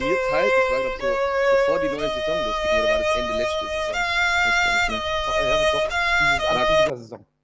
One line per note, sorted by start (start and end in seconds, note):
0.00 0.98 C5
1.00 1.98 C#5
1.98 3.93 D#5
3.93 4.88 F5
4.88 5.87 D#5
5.90 6.38 F5
6.38 6.88 D#5